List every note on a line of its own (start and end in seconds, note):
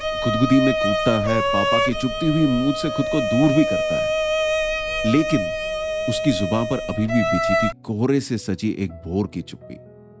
0.00 1.26 D#5
1.26 1.90 C#5
1.91 7.08 D#5
7.08 7.72 E5